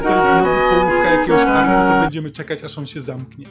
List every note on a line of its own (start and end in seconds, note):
0.00 0.23 D#4
0.00 0.85 F#4
0.00 0.42 A#4
0.00 0.43 F#5
0.23 0.42 C#4
0.42 1.25 B3
0.42 0.85 D#5
0.42 1.26 G#5
0.86 1.04 F4
0.86 1.27 G#4
1.04 1.25 D#4
1.26 1.47 A#3
1.26 2.09 C#4
1.26 1.45 C#5
1.26 2.09 F#5
1.45 1.65 G#3
1.45 1.66 B4
1.65 2.06 F#3
1.65 2.09 A#4